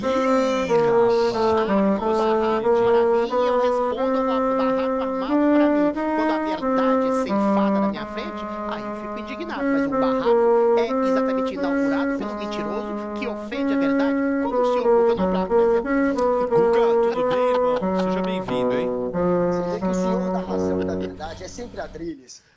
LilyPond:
\new Staff \with { instrumentName = "bassoon" } { \time 4/4 \tempo 4 = 91 c'4 ais4 a8 g8 a4 | ais4 b4 c'2 | d'4 dis'4 c'4 g4 | gis2~ gis8 cis'8 c'8 ais8~ |
ais8 c'4 cis'4 gis4.~ | gis8 cis'4. b8 ais8 fis8 ais8 | cis'8 b8 ais4 b4 fis4 | b,4 f4 fis4 fis,4 | }